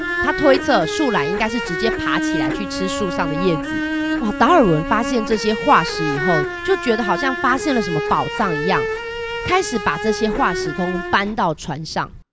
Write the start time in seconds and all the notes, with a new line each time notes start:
0.00 F4
0.27 F#4
0.58 D#4
0.82 G#4
1.40 A#4
1.66 F#4
1.94 D#4
2.53 C#4
3.64 D#4
4.19 C#4
5.34 A#4
5.88 G#4
6.16 F#4
6.44 F4
7.57 G#4
8.13 A#4
8.42 A4
8.96 A#4
9.50 G#4
10.38 F#4
10.66 F4